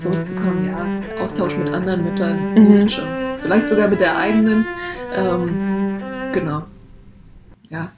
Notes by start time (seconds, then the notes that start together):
0.00 E3
0.25 F#3
0.76 G3
1.06 A3
1.29 D3
1.81 G3
2.91 C4
3.39 D4
3.92 E4
4.43 F4
4.94 B3
5.48 G3
6.00 C4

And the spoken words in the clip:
zurückzukommen, ja, Austausch mit anderen Müttern mhm. hilft schon. Vielleicht sogar mit der eigenen. Ähm, genau. Ja,